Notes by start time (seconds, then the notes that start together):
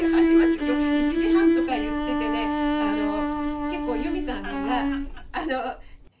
0.00 E4
0.60 D4
1.14 E4
1.69 D4
4.49 C#4